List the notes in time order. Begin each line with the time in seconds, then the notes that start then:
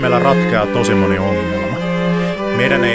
0.00 F3 F4 G#4 C5
0.30 D#4
0.59 G3 D4 G4 B4
1.18 G#3 D#4 C5
1.48 G3
1.75 F3 G#4 D5
2.35 G3 G4 B4
2.67 F4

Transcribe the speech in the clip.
meillä ratkeaa tosi moni ongelma. Meidän ei